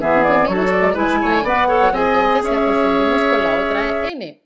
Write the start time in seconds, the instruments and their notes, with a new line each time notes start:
0.00 bassoon E3, clarinet B3, oboe G#4, flute E5
0.23 flute D5
0.47 bassoon F#3, clarinet F#4, oboe A4, flute C#5
0.71 flute D5
0.93 bassoon G#3, clarinet E4, oboe B4, flute G#5
1.21 bassoon A3, oboe C#5
1.43 bassoon B3, clarinet B4, oboe D5, flute F#5
1.67 clarinet A4, oboe C#5
1.92 bassoon C4, clarinet G#4, oboe D#5, flute G#5
2.42 bassoon C#4, oboe C#5, flute E5